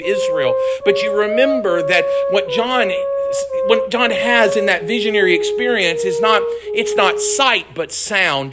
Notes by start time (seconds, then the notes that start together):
0.00 C5
0.79 C#5
1.23 D#5
1.64 C#5
2.45 B4
2.68 C#5
3.48 C5
3.92 C#5
4.75 G#4
5.80 A#4
6.62 G#4